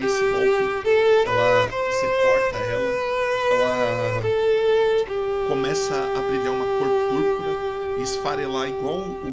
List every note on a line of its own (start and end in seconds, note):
0.01 0.84 G4
0.84 1.25 A4
1.25 1.67 B4
1.70 2.52 C5
2.52 4.21 B4
4.21 5.06 A4
5.08 9.30 G4